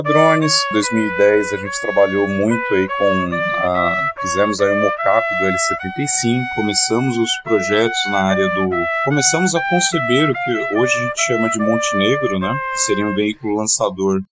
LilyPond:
\new Staff \with { instrumentName = "trumpet" } { \time 4/4 \tempo 4 = 145 d''4 cis''4 b'2 | cis''2 b'4 cis''4 | d''4 e''4 cis''4 d''4 | e''2 fis''2~ |
fis''2 e''4 fis''4 | d''4 e''4 fis''4 g''4 | e''4 f''8 e''8 d''4 e''4 | d''2 c''2 | }